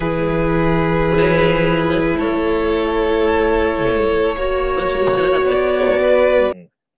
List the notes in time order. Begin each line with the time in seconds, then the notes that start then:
0.00 E3 E4 G#4 B4
2.17 A3 A4 C#5
4.35 A#3 F#4 C#5
5.44 B3 D5
6.02 B4